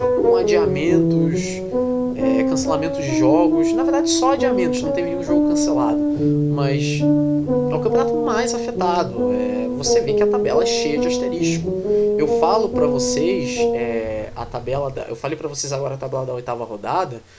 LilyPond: \new Staff \with { instrumentName = "tuba" } { \time 4/4 \tempo 4 = 137 b8 ais8 gis8 fis8 e4 fis4 | b4 c'4 cis'4 dis'4 | e'2 b4 cis'4 | d'2 d2 |
d'4 b4 ais2 | fis4 b4. ais8 gis4 | ais4 b4 e8 fis8 gis4 | ais4 b2 ais4 | }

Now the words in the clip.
com adiamentos, é, cancelamentos de jogos. Na verdade, só adiamentos, não teve nenhum jogo cancelado. Mas é o campeonato mais afetado. É, você vê que a tabela é cheia de asterisco. Eu falo para vocês é, a tabela. Da, eu falei para vocês agora a tabela da oitava rodada.